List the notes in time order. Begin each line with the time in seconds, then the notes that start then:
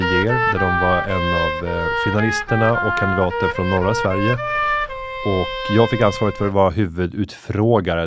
0.00 A#4
0.28 A4
0.55 G4
1.08 C5
1.65 A#4
2.17 G#4
2.47 G4
2.72 F4
3.29 A#4
3.54 C5
3.80 A#4
4.09 C5
4.37 D5
4.88 C5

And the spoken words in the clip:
Year där de var en av eh, finalisterna och kandidaten från norra Sverige. Och jag fick ansvaret för att vara huvudutfrågare.